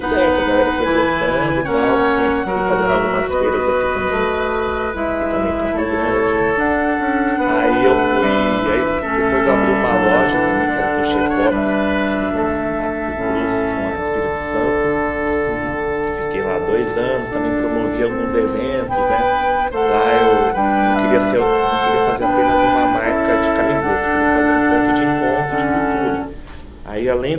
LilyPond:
<<
  \new Staff \with { instrumentName = "flute" } { \time 4/4 \tempo 4 = 73 fis''4 gis''4 fis''4. e''8 | dis''2 e''4 cis''4 | fis''2 e''2 | fis''2 e''2~ |
e''4 fis''2.~ | fis''2. g''4 | fis''4 g''8 e''8 fis''4 g''4 | e''4 fis''2. | }
  \new Staff \with { instrumentName = "oboe" } { \time 4/4 b'2 cis''4 ais'4 | b'2. a'4~ | a'4 b'2 a'4~ | a'4. b'16 cis''16 b'4 a'4~ |
a'1~ | a'2. b'4 | c''4 b'4 c''4 b'4 | a'1 | }
  \new Staff \with { instrumentName = "clarinet" } { \time 4/4 dis'4 e'4 cis'4 fis'4~ | fis'2 e'2 | d'2. cis'4 | d'1 |
cis'4 d'2.~ | d'1 | a'4 d'4 a'4 d'4 | e'4 d'2 cis'4 | }
  \new Staff \with { instrumentName = "bassoon" } { \time 4/4 b4 e4 ais4 fis4 | b4 a4 gis4 a4 | d'8 cis'8 b8 a8 g8 e8 a8 g8 | fis8 e8 d4 g4 a4 |
a,4 d2.~ | d4 d'4 c'4 b4 | a4 g4 a4 b4 | cis'4 d'2 d4 | }
>>